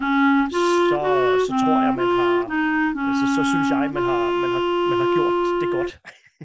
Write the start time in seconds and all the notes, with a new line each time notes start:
0.00 C#4
0.50 F4
1.00 F#4
1.47 C4
1.96 F4
2.46 D#4
2.94 C#4
3.93 F4